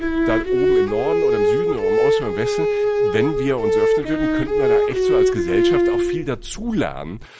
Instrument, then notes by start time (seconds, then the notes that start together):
viola
0.00 E4
0.45 F#4
0.87 G#4
1.78 A4
2.21 G#4
3.58 A4
4.04 D#4
4.46 G#4
4.92 F#4
5.35 F4